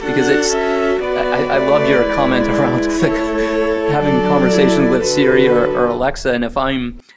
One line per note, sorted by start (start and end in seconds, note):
0.00 0.48 D4
0.00 2.00 F#4
0.00 1.00 A4
0.00 0.50 F#5
0.48 0.98 C#4
0.48 1.00 E5
0.99 1.49 B3
0.99 3.00 B4
0.99 2.98 D5
1.52 2.02 A3
2.00 3.00 G#3
2.00 3.98 E4
2.98 3.99 A3
2.98 6.00 A4
2.98 3.98 C#5
3.98 4.99 F#3
3.98 4.48 D4
3.98 5.00 D5
4.51 4.99 E4
4.99 5.99 D3
4.99 5.99 F#4
4.99 6.00 B4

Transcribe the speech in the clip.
Because it's, I, I love your comment around the, having conversations with Siri or, or Alexa, and if I'm